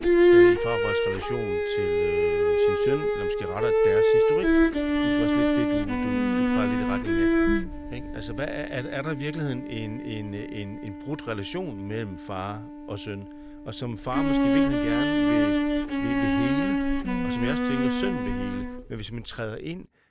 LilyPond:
\new Staff \with { instrumentName = "viola" } { \time 4/4 \tempo 4 = 102 f'4 ais'4 gis'2~ | gis'2 a'4. e'8 | d'2 b2 | e'4 d'2.~ |
d'1~ | d'1 | cis'4 d'2 cis'4~ | cis'4 b2. | }